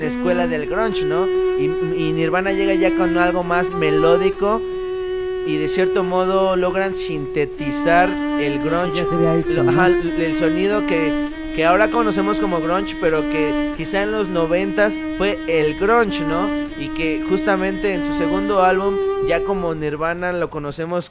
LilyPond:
\new Staff \with { instrumentName = "viola" } { \time 4/4 \tempo 4 = 97 b4 fis'2. | e'4. fis'8 g'4 fis'4~ | fis'1~ | fis'16 d'2 g'4 f'8.~ |
f'16 dis'4 d'4 dis'4.~ dis'16~ | dis'4~ dis'16 d'4 dis'4.~ dis'16~ | dis'2 d'4 dis'4~ | dis'4 d'4 g'2 | }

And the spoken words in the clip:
la escuela del grunge, ¿no? Y, y Nirvana llega ya con algo más melódico. Y de cierto modo logran sintetizar el grunge. ya se había hecho, Lo- ¿no? ajá, l- el sonido que, que ahora conocemos como grunge, pero que quizá en los noventas fue el grunge, ¿no? Y que justamente en su segundo álbum, ya como Nirvana lo conocemos